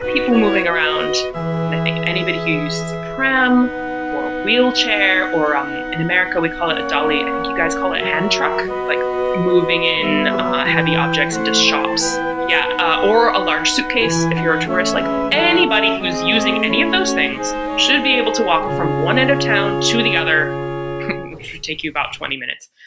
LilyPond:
<<
  \new Staff \with { instrumentName = "clarinet" } { \time 4/4 \tempo 4 = 90 b'8 cis''8 dis''4 e''2~ | e''4 fis''2.~ | fis''1 | e''4 dis''2 e''4 |
g''4 fis''8 g''16 a''16 g''8 fis''4.~ | fis''4 gis''8 fis''8 e''4 fis''8 e''8 | dis''4 cis''4 c''8 cis''8 c''4 | cis''1 | }
  \new Staff \with { instrumentName = "saxophone" } { \time 4/4 fis'4 b'2.~ | b'1~ | b'2 cis''2 | ais'4 b'2.~ |
b'4 c''4 b'2~ | b'2 cis''8 b'8 a'4 | gis'4 e'8 fis'8 gis'2~ | gis'1 | }
  \new Staff \with { instrumentName = "viola" } { \time 4/4 dis'8 e'8 fis'4 gis'2~ | gis'4 dis'2.~ | dis'2 cis'2 | fis'2. b4 |
e'2. dis'4~ | dis'4 e'8 dis'8 cis'4 dis'8 cis'8 | c'4 cis'4 dis'2 | f'1 | }
  \new Staff \with { instrumentName = "double bass" } { \time 4/4 b2 e2~ | e4 b2.~ | b2 ais2 | fis4 b2 g8 fis8 |
e4 a4 b2~ | b4 e4 a8 gis8 fis4 | gis8 a4. gis2 | cis1 | }
>>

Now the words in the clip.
people moving around. And I think anybody who uses a pram or a wheelchair, or um, in America, we call it a dolly. I think you guys call it hand truck, like moving in uh, heavy objects into shops. Yeah, uh, or a large suitcase if you're a tourist. Like anybody who's using any of those things should be able to walk from one end of town to the other. which would take you about 20 minutes